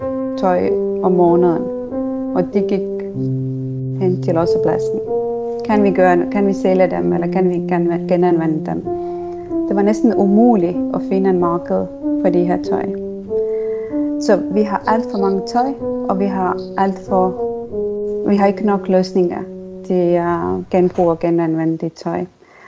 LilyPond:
\new Staff \with { instrumentName = "tuba" } { \time 4/4 \tempo 4 = 95 c'4 g4 b4 c'4 | g4 c2 a4 | ais4 c'2 f4~ | f2 f'4 e'4 |
f'4 c'4 cis'4 d'4 | g4 a4 d'4 cis'8 b8 | ais4 b4 fis4 b8 ais8 | gis4 fis2. | }